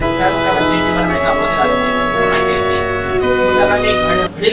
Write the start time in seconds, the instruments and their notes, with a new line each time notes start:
0.00 tuba E4, cello G#4, oboe B4, violin E5
0.56 tuba D#4
1.08 tuba C#4, oboe C#5
1.61 tuba B3
2.13 tuba A#3, cello F#4
3.20 tuba B3, oboe B4, violin D#5
3.76 oboe D#5